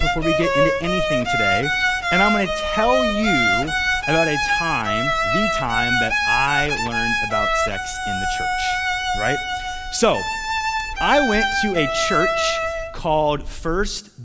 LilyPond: \new Staff \with { instrumentName = "violin" } { \time 4/4 \tempo 4 = 148 f''8 dis''8 cis''4 dis''4 f''4 | fis''4 f''4 dis''2 | f''4 fis''4 gis''2 | e''2 fis''4 gis''4 |
fis''8 gis''16 a''16 gis''4 e''4 fis''4~ | fis''1~ | fis''4 a''2 g''4~ | g''4 e''2. | }